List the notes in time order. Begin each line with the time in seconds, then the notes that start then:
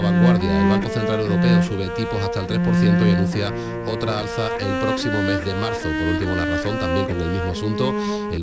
0.00 F3
0.40 G3
0.83 A3
1.27 F3
1.67 A#3
2.48 F3
3.35 A#2
4.18 A#3
4.59 C4
5.00 D4
5.42 A#3
5.80 D#4
6.23 D4
6.67 C4
7.11 A#3
7.52 G#3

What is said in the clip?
vanguardia, el Banco Central Europeo sube tipos hasta el 3% y anuncia otra alza el próximo mes de marzo. Por último, la razón, también con el mismo asunto, el